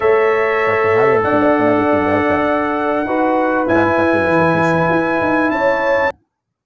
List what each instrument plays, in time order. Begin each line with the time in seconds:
0.00 tuba A3, trombone A4, horn C#5, trumpet E5
1.23 tuba D4, horn D5, trumpet F#5
3.04 tuba D#4, trombone F#4, horn B4
3.66 trombone E4, tuba E4, trumpet G#5
4.27 tuba E3
4.90 tuba E4
5.20 tuba D#4
5.50 tuba C#4, horn C#5, trumpet A5